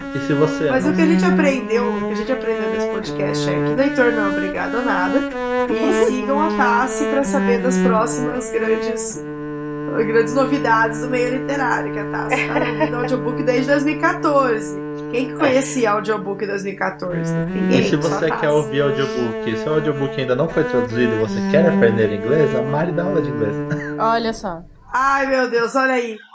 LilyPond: \new Staff \with { instrumentName = "cello" } { \time 4/4 \tempo 4 = 79 cis'4 fis4 gis4 a4 | d4 d'4 cis'4 b8 a8 | gis4 a8 g8 fis8 d8 a4 | d1~ |
d1~ | d2~ d8 e8 fis8 d8 | a2. b8 a8 | g4 a4 d2 | }